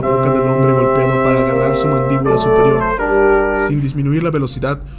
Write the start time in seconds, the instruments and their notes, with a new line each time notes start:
0.00 tuba C3, trombone C4, horn G4, trumpet E5
0.74 tuba C4
1.48 tuba A#3
2.23 tuba F#3, trombone A3, horn A4, trumpet D5
2.80 trumpet C5
2.97 tuba G3, trombone D4, horn G4, trumpet A#4